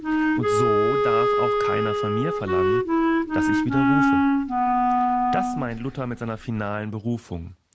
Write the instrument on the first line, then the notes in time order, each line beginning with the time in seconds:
clarinet
0.00 D#4
0.40 G#4
2.44 F#4
2.84 E4
3.25 D#4
3.66 C#4
4.46 B3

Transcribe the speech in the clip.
Und so darf auch keiner von mir verlangen, dass ich widerrufe. Das meint Luther mit seiner finalen Berufung.